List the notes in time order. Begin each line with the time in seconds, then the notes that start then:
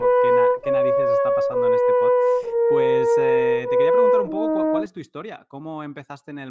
0.00 B4
0.63 C#5
1.52 B4
2.43 A#4
3.64 B4
4.25 D#4